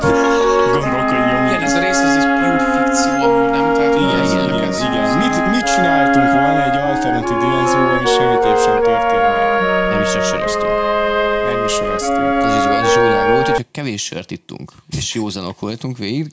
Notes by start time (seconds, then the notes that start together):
0.00 A#3 C#4 F4 C#5
0.39 C#4 F#4
0.80 G#3 C4 G#4 D#5
1.59 C#4 F5
2.39 C4
3.21 A#3 A#4
4.00 F#3 D#5
4.78 G#3 C4 G#4
5.61 C#3 C#4 F5
6.79 D#4 F#5
7.21 F4 C#5 G#5
7.62 C4
8.00 A#3 F#4 F#5
8.41 G#4 C5
8.80 A#4 C#5 F5
9.21 G#3
9.58 F#3 D#5
10.39 G#3 G#4 C5
12.00 C#4 C#5 F5
12.80 A#3 A#4 G5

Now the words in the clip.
Gondolkodjon Igen, ez a rész, ez egy pure fikció amúgy, nem? Tehát Igen, ezt igen, igen, igen. Mit, mit csináltunk volna egy alternatív dimenzióban, ami semmiképp sem történt meg? Mert mi csak söröztünk. Mert mi söröztünk. Az is, az is jó drága volt, hogyha kevés sört ittunk, és józanok voltunk végig,